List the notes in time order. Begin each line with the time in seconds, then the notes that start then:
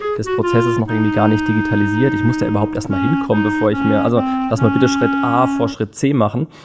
0.00 G#4
0.24 F#4
0.41 F4
0.85 D#4
2.86 C#4
3.28 D#4
3.69 C#4
4.12 C4
4.54 C#4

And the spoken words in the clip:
des Prozesses noch irgendwie gar nicht digitalisiert, ich muss da überhaupt erstmal hinkommen, bevor ich mir, also lass mal bitte Schritt A vor Schritt C machen.